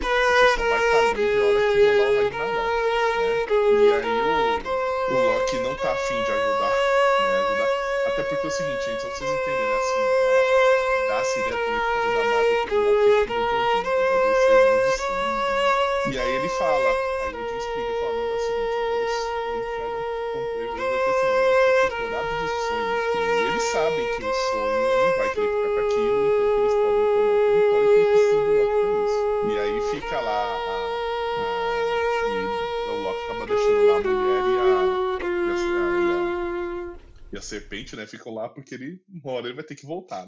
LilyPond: \new Staff \with { instrumentName = "violin" } { \time 4/4 \tempo 4 = 52 b'8 ais'8 gis'4 ais'4 gis'8 ais'8 | c''4 cis''2. | c''2 ais'4 gis'8 ais'8 | c''4 cis''4 c''4 ais'4~ |
ais'2 c''4 ais'4~ | ais'4 c''4 gis'2~ | gis'2 ais'2~ | ais'4 gis'8 fis'4 f'4. | }